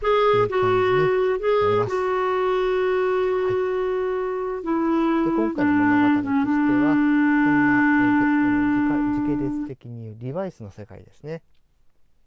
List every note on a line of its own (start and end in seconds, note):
0.01 0.48 G#4
0.49 1.39 F#4
1.39 1.85 G#4
1.86 4.63 F#4
4.63 5.54 E4
5.54 6.22 D4
6.22 6.44 C#4
6.44 9.67 D4